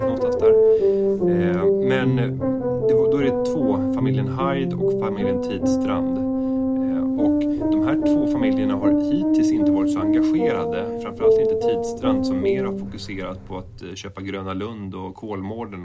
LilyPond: \new Staff \with { instrumentName = "tuba" } { \time 4/4 \tempo 4 = 150 c'8 b8 a4 g4 f4 | g4 c4 c'8 b8 a4 | b4 c'4 c4 f4 | g4 b4 c'2~ |
c'2 d'4 dis'4 | d'4 c'4 d'4 dis'4 | d'4 dis'4 ais2 | a4 ais4 c'4 g4 | }